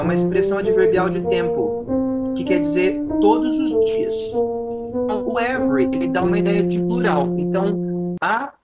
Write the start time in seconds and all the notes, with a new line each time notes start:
0.01 F3
0.33 G3
0.64 A3
0.95 F3
1.24 A#3
1.88 C4
2.46 D4
3.09 D#4
3.71 A3
4.32 A#3
4.92 B3
5.56 C4
6.19 F3